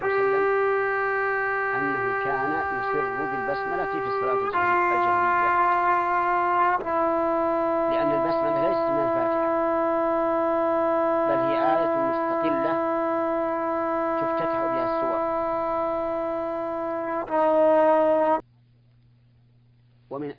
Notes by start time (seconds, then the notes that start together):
0.01 G4
4.53 F4
6.79 E4
17.27 D#4